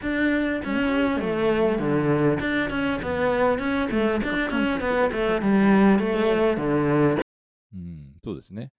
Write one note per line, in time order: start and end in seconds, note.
0.02 0.62 D4
0.64 1.19 C#4
1.19 1.78 A3
1.78 2.38 D3
2.40 2.70 D4
2.70 3.00 C#4
3.02 3.58 B3
3.58 3.88 C#4
3.91 4.21 A3
4.23 4.50 D4
4.50 4.80 C#4
4.80 5.10 B3
5.12 5.41 A3
5.41 5.99 G3
5.99 6.57 A3
6.57 7.17 D3